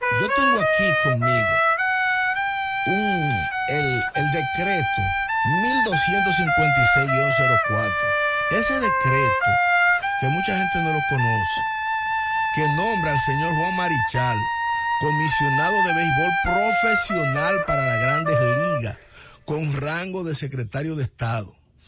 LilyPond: \new Staff \with { instrumentName = "trumpet" } { \time 4/4 \tempo 4 = 102 b'8 cis''8 dis''4 e''4 fis''4 | g''2 fis''4 g''4~ | g''4 a''4 g''4 f''4 | e''4 d''2 c''4 |
f''4 g''2 a''4~ | a''1 | ais''2 a''4 g''4 | f''4 e''8 d''8 e''4 d''4 | }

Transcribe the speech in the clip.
Yo tengo aquí conmigo un, el, el decreto 1256-04. Ese decreto, que mucha gente no lo conoce, que nombra al señor Juan Marichal, comisionado de béisbol profesional para las grandes ligas, con rango de secretario de Estado